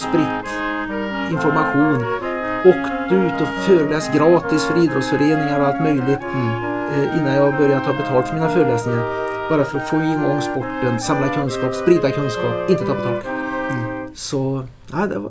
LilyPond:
<<
  \new Staff \with { instrumentName = "flute" } { \time 4/4 \tempo 4 = 136 gis'4 c''4 ais'4 c''4 | cis''4 dis''4 f''2 | dis''2 cis''4 gis''4 | f''4. fis''8 gis''2 |
g''2 f''2 | dis''2 g''2 | gis''4 g''8 f''8 dis''2 | d''2 c''2 | }
  \new Staff \with { instrumentName = "oboe" } { \time 4/4 dis'4 gis'4 ais'4 f'4~ | f'8 ais'8 gis'2 ais'4~ | ais'4 gis'4 f'4 gis'4~ | gis'4 cis''8 c''8 cis''4 ais'4~ |
ais'4 c''2 ais'4~ | ais'1 | c''4 d''4 c''8 b'8 c''4~ | c''4 b'4 g'2 | }
  \new Staff \with { instrumentName = "clarinet" } { \time 4/4 c'4 dis'4. cis'8 c'4 | ais8 fis'8 f'8 dis'8 cis'2~ | cis'4 c'4 cis'4 dis'4 | cis'8 c'8 cis'8 dis'8 f'2 |
dis'2. d'4 | g'2 dis'4 f'4 | dis'4 d'4 g'4 gis'4~ | gis'4 g'8 f'8 dis'2 | }
  \new Staff \with { instrumentName = "bassoon" } { \time 4/4 gis,4 gis4 g4 a4 | ais4 c'4 cis'8 c'8 ais8 gis8 | fis4 gis4 ais4 c'4 | cis'2 cis4 d'4 |
dis'4 c'4 gis4 ais4 | dis2 dis'4 d'4 | c'4 b4 c'4 gis4 | f4 g4 c2 | }
>>